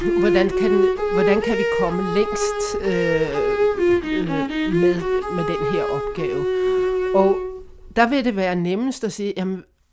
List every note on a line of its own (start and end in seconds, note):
0.00 0.47 F4
0.49 0.96 F#4
0.96 1.42 G#4
1.42 1.88 A#4
1.88 2.83 G#4
2.84 3.31 A#4
3.33 3.78 G#4
3.78 4.01 F4
4.02 4.25 D#4
4.27 4.49 C#4
4.49 4.72 D#4
4.72 4.95 F4
5.00 5.21 F#4
5.21 6.16 G#4
6.17 7.58 F#4